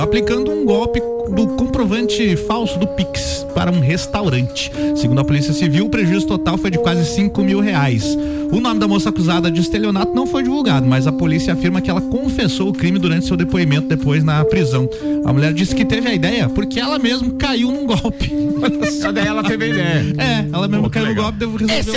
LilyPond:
\new Staff \with { instrumentName = "tuba" } { \time 4/4 \tempo 4 = 92 gis4 ais4 c'4 gis4 | cis'2.~ cis'16 d'8.~ | d'4~ d'16 dis'4 ais4 c'8.~ | c'16 d'4 dis'4 e'4 f'8.~ |
f'16 c'2.~ c'8.~ | c'2 a4 d'4 | c'2. cis'4 | d'2 d2 | }